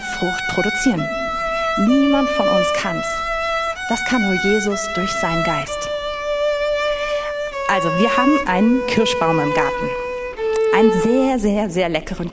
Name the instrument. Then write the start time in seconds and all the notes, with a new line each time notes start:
violin
0.00 F#5
0.97 E5
1.87 D5
2.82 E5
3.75 F#5
4.71 E5
5.67 D5
7.51 C#5
8.46 B4
10.36 A4